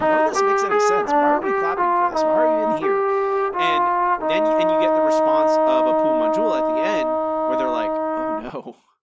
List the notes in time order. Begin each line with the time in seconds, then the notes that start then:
0.00 D#4
0.34 G4
0.70 G#4
1.06 D4
1.42 G4
1.77 F4
2.12 D#4
2.81 G4
3.53 F4
4.20 D#4